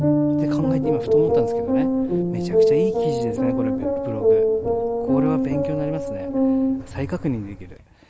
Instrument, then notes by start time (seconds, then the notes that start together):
tuba
0.00 D4
0.62 C4
0.84 A#3
1.06 A3
1.28 A#3
1.67 C4
2.09 F3
2.51 A3
2.93 A#3
3.37 C4
3.81 C#4
4.20 A3
4.64 A#3
5.07 C4
5.50 C#4
6.33 C4